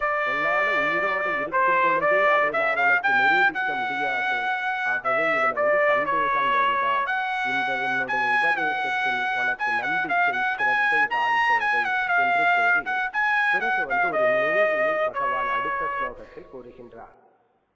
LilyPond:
\new Staff \with { instrumentName = "trumpet" } { \time 4/4 \tempo 4 = 119 d''2. c''4 | d''4 e''8 f''8 g''4 fis''4~ | fis''2 e''4 d''4 | cis''2 fis''2 |
gis''4 fis''2 gis''8 fis''8 | f''8 fis''8 gis''4 ais''4 gis''8 fis''8 | f''4. fis''8 gis''4 fis''8 f''8 | dis''2 cis''2 | }